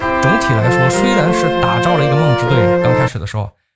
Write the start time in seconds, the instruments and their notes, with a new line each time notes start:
0.00 double bass C4, saxophone E4, oboe G4, violin C5
0.59 double bass F3, saxophone F4, oboe A4
0.91 double bass G3, oboe A#4
1.25 double bass A3, oboe C5
1.55 double bass F3
1.85 double bass A#3, violin D5
2.15 oboe A#4
2.48 double bass F3, violin C5
2.80 saxophone D#4, oboe A4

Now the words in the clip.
总体来说，虽然是打造了一个梦之队，刚开始的时候，